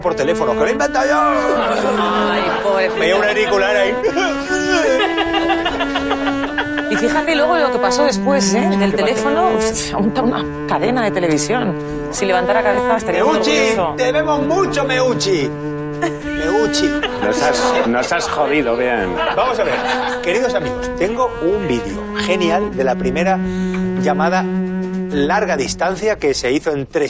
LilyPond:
\new Staff \with { instrumentName = "cello" } { \time 4/4 \tempo 4 = 74 a4 d'4 gis4 a4 | b4 cis'8 d'8 e'4 cis'4 | d'4 b4 g4 a4 | d2. b4 |
a4 d2. | d'4 b4 ais2 | b2 ais4 gis4 | fis1 | }